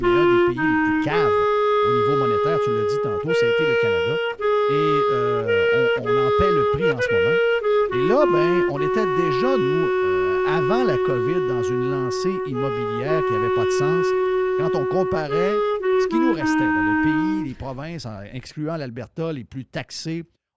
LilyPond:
\new Staff \with { instrumentName = "clarinet" } { \time 4/4 \tempo 4 = 110 f'4 dis'4 gis'2~ | gis'2 ais'2 | gis'2 ais'4 gis'4~ | gis'8 ais'16 b'16 ais'4 gis'8 fis'8 f'4 |
fis'1~ | fis'2. gis'4 | fis'1 | gis'4 fis'8 e'8 dis'2 | }